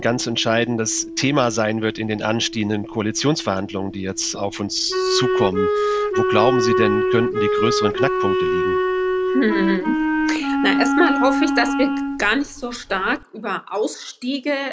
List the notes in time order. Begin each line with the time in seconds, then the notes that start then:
0.00 E4
4.89 F#4
5.52 G#4
6.11 F#4
7.32 G#4
7.93 F#4
9.46 E4
9.80 D#4
10.39 C#4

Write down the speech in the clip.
ganz entscheidendes Thema sein wird in den anstehenden Koalitionsverhandlungen, die jetzt auf uns zukommen. Wo glauben Sie denn, könnten die größeren Knackpunkte liegen? Hm. Na, erstmal hoffe ich, dass wir gar nicht so stark über Ausstiege